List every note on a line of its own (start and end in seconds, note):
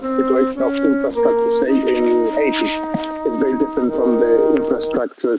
0.00 0.55 C4
0.55 1.10 C#4
1.14 1.66 A#3
1.66 3.87 D#4
3.87 4.98 D#3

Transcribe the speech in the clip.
the situation of infrastructure, say in Haiti, is very different from the infrastructure,